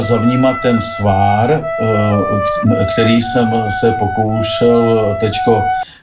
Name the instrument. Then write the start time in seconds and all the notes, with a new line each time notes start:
flute
0.00 E5
1.05 F#5
1.60 E5
2.11 D5
2.65 E5
3.20 F#5
4.27 E5
5.31 F#5